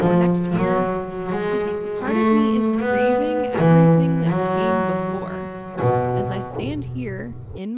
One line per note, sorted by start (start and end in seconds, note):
0.00 0.56 F3
0.57 1.32 F#3
1.32 2.07 G#3
2.07 2.80 A3
2.80 3.55 B3
3.58 4.30 E3
4.30 5.80 F#3
5.81 6.56 B2